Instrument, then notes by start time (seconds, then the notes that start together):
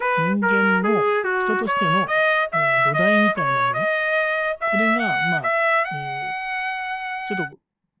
trumpet
0.00 B4
0.42 A#4
0.83 G#4
1.24 F#4
1.66 C#5
2.07 D#5
2.52 E5
2.93 D#5
3.36 C#5
3.73 D#5
4.60 E5
4.99 F#5
5.43 E5
5.84 F#5